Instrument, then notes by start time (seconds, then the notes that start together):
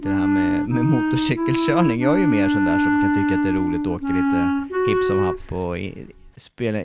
clarinet
0.00 D4
0.67 D#4
1.33 E4
1.96 D4
3.99 C#4
4.69 F#4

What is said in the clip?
till det här med, med motorcykelkörning. Jag är ju mer sån där som kan tycka att det är roligt att åka lite hipp som happ och i, spela